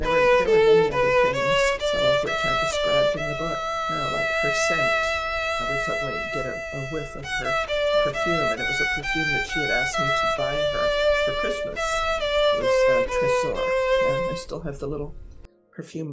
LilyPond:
\new Staff \with { instrumentName = "violin" } { \time 4/4 \tempo 4 = 133 b'4 a'4 b'4 cis''4 | d''4 e''4 d''4 e''4~ | e''1~ | e''1 |
fis''8 e''8 d''4 e''4 fis''4 | g''4 fis''4 e''4 d''4~ | d''2 e''4 d''4 | c''4 b'4 c''2 | }